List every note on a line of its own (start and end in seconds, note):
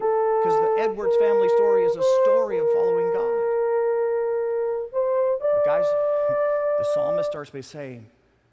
0.00 0.98 A4
1.02 1.98 A#4
1.98 2.47 C5
2.49 4.92 A#4
4.92 5.41 C5
5.41 7.36 D5